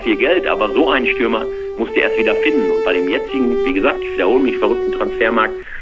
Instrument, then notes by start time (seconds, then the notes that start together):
viola
0.01 G4
1.87 A4
3.28 G4
3.76 F#4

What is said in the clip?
viel Geld, aber so einen Stürmer musst du erst wieder finden. Und bei dem jetzigen, wie gesagt, ich wiederhole mich, verrückten Transfermarkt,